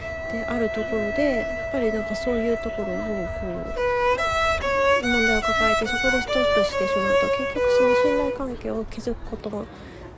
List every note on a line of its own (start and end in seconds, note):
0.00 3.76 E5
3.76 4.18 B4
4.18 4.60 E5
4.61 5.02 C#5
5.02 5.42 F#5
5.42 5.84 E5
5.84 6.26 F#5
6.27 6.69 D5
6.71 7.55 C#5
7.55 8.39 B4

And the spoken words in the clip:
であるところでやっぱりなんかそういうところをこう問題を抱えてそこでストップしてしまうと結局その信頼関係を築くこと